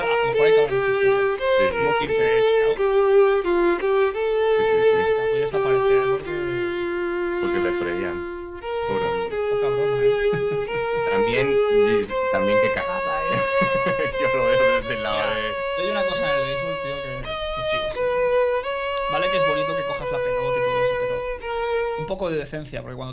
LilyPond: \new Staff \with { instrumentName = "violin" } { \time 4/4 \tempo 4 = 87 ais'8 a'8 g'4 c''8 ais'8 a'4 | g'4 f'8 g'8 a'2 | g'4 f'2.~ | f'8 ais'4 gis'2 ais'8~ |
ais'8 gis'4 c''4 cis''4.~ | cis''8 c''4 cis''2~ cis''8~ | cis''4 dis''4 b'4 cis''4~ | cis''4 b'2 ais'4 | }